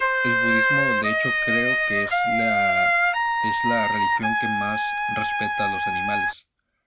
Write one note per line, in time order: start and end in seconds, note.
0.00 1.03 C5
1.03 2.08 D#5
2.10 3.13 F5
3.13 4.19 A#5
4.22 6.32 G#5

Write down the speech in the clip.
El budismo, de hecho, creo que es la es la religión que más respeta a los animales.